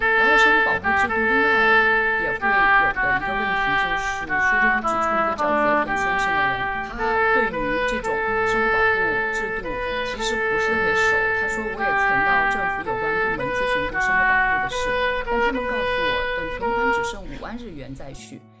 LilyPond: \new Staff \with { instrumentName = "oboe" } { \time 4/4 \tempo 4 = 112 a'4. g'8 a'2~ | a'8 g'4 fis'8 g'2 | fis'4 e'4 d'4 g'4~ | g'4 a'4 b'4 a'4~ |
a'2 b'4 a'4~ | a'2 g'2 | a'4 b'4 fis'4. b'8~ | b'8 ais'8 b'2 ais'4 | }